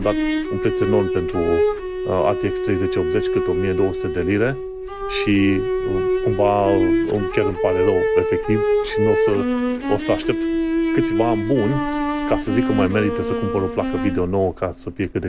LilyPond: \new Staff \with { instrumentName = "viola" } { \time 4/4 \tempo 4 = 135 dis'4 fis'2 gis'4 | fis'1~ | fis'2. g'4 | fis'2. e'4 |
fis'8 gis'8 a'2 gis'4 | a'4 b4 cis'8 dis'8 e'4~ | e'2 d'2 | c'4 ais2 c'4 | }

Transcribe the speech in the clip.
dat un preț enorm pentru uh, RTX 3080 cât 1200 de lire și uh, cumva uh, chiar îmi pare rău, efectiv, și nu o să, o să aștept câțiva ani buni ca să zic că mai merită să cumpăr o placă video nouă ca să fie cât de